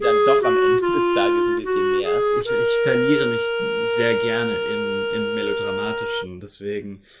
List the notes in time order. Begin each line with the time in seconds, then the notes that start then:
0.00 G#4
0.41 F#4
0.80 F4
1.63 F#4
2.02 G#4
2.45 A#4